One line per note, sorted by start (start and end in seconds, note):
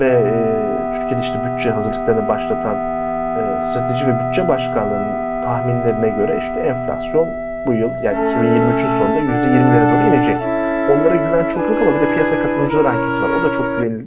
0.00 8.09 E3
0.00 8.09 B3
0.00 8.08 G4
0.00 9.25 E5
8.09 9.25 A3
8.09 9.24 C#4
8.09 11.56 A4
9.24 10.39 D4
9.24 10.38 D4
9.24 10.39 F#5
10.38 11.54 C#4
10.38 13.83 E4
10.38 11.54 E5
11.54 12.71 D4
11.54 12.68 G#4
11.54 12.69 B4
12.68 13.83 C#4
12.68 13.83 A#4
12.68 13.83 C#5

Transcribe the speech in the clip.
ve e, Türkiye'de işte bütçe hazırlıklarını başlatan e, Strateji ve Bütçe Başkanlığı'nın tahminlerine göre işte enflasyon bu yıl yani 2023'ün sonunda %20'lere doğru inecek. Onlara güven çok yok ama bir de piyasa katılımcılar anketi var. O da çok güvenilir